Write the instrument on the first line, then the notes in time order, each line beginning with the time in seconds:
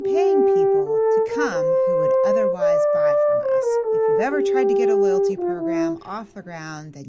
horn
0.00 G4
0.86 A4
1.28 A#4
1.52 C5
2.59 D5
3.43 C5
3.63 A#4
3.83 A4
4.29 G4
5.37 F4
5.56 E4